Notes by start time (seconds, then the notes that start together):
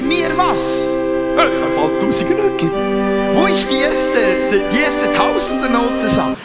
0.00 C3 E4 G4 C5
2.71 G3 B3 D5
3.64 C4 D#4 C5
4.53 B3 D4 D5
5.46 C4 D#5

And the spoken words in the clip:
mir was. Ich habe bald tausende Nötchen. Wo ich die erste, die erste Tausender-Note sah,